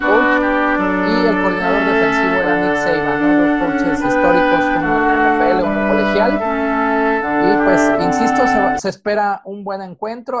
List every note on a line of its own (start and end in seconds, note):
0.00 0.78 B3
0.00 1.60 D4
0.00 0.40 F#4
0.00 1.61 D5
0.41 0.78 G4
0.78 1.58 F#3
0.78 3.98 A4
1.58 2.38 A3
1.58 2.40 C#4
1.58 2.39 E5
2.39 3.19 D3
2.39 6.42 D4
2.39 3.99 F#5
3.19 3.58 D4
3.58 3.98 C#4
3.99 4.82 B3
3.99 4.79 B4
3.99 4.81 G5
4.80 5.62 A3
4.80 5.60 F#4
4.80 5.61 F#5
5.62 6.41 G3
5.62 6.39 B4
5.62 7.21 E5
6.39 7.21 A3
6.39 7.21 C#4
6.39 7.58 A4
7.21 8.79 D3
7.21 7.97 D4
7.21 7.61 F#5
7.58 7.98 G4
7.64 7.99 E5
7.97 8.77 C4
7.97 8.78 A4
7.97 8.79 F#5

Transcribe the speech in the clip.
coach y el coordinador defensivo era Nick Saban, ¿no? Dos coaches históricos, uno en NFL, uno en colegial. Y pues, insisto, se, espera un buen encuentro.